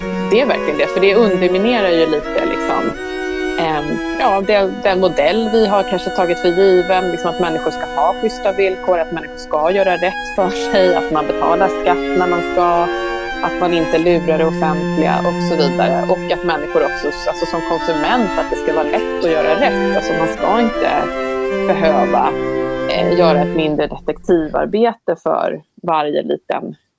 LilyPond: <<
  \new Staff \with { instrumentName = "violin" } { \time 4/4 \tempo 4 = 81 cis''2 dis''4 e''4 | fis''4 gis''4 fis''2~ | fis''1~ | fis''4 gis''4 fis''4 dis''4 |
f''4 g''4. gis''8 a''4~ | a''2~ a''8 g''8 a''4~ | a''2 g''4. f''8 | e''4 d''4 c''2 | }
  \new Staff \with { instrumentName = "violin" } { \time 4/4 ais'8 b'8 cis''4. b'8 ais'4 | b'1~ | b'1~ | b'2 ais'4 gis'4~ |
gis'4 cis''4 c''2~ | c''1 | e''4 a'4 d''8 b'8 c''8 d''8~ | d''8 c''4 b'8 g'4 a'4 | }
  \new Staff \with { instrumentName = "viola" } { \time 4/4 fis'2. e'4 | fis'4 e'4 dis'2~ | dis'1~ | dis'2 cis'4 dis'4 |
cis'8 f'4. e'4 f'4~ | f'1 | e'4 f'4 g'8 f'8 e'8 d'8 | e'16 f'16 g'4 f'8 e'4 f'4 | }
  \new Staff \with { instrumentName = "cello" } { \time 4/4 fis8 gis8 ais8 fis8 b4 cis'4 | dis'4 e'4 b2~ | b1~ | b2 ais4 c'4 |
cis'4 ais4 c'4 f4~ | f2 f'4. e'8 | d'8 cis'8 d'8 c'8 b8 g8 a8 b8 | c'4 g4 c4 f4 | }
>>